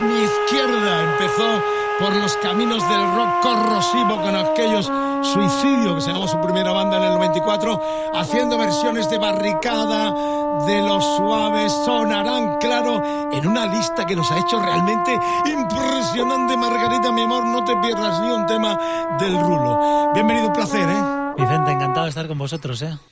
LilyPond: \new Staff \with { instrumentName = "trombone" } { \time 4/4 \tempo 4 = 87 gis'1 | f'2 dis'4 cis'4~ | cis'4 dis'2. | d'4 dis'4 d'2~ |
d'2.~ d'8 e'8~ | e'8 f'2 e'4 f'8~ | f'2 e'2 | d'2 cis'4 fis'4 | }